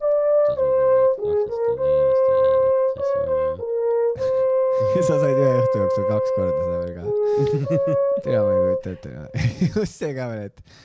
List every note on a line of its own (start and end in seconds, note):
0.00 0.56 D5
0.56 1.16 C5
1.18 1.48 G#4
1.48 1.77 A#4
1.77 2.97 C5
2.97 3.27 C#5
3.27 3.57 C5
3.59 4.17 A#4
4.17 7.02 C5
7.02 7.62 G#4
7.63 8.23 C#5
8.24 8.84 C5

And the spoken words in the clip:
tasus on mingite kahtlaste tegelastega hakata asju ajama jah. sa said ühe õhtu jooksul kaks korda seda veel ka. tea, ma ei kujuta ette noh. just see ka veel, et